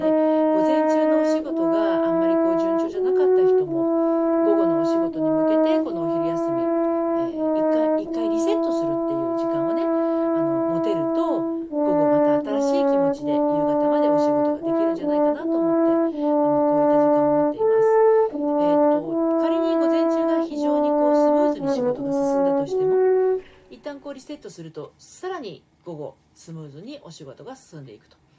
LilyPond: \new Staff \with { instrumentName = "horn" } { \time 4/4 \tempo 4 = 82 dis'2 e'2 | fis'4 e'2 dis'4 | e'2 dis'4 e'4~ | e'1 |
d'4 cis'4 d'2 | e'8 d'8 e'4 d'2 | a'4 d'4 e'2 | d'4. cis'16 b16 cis'4 fis'4 | }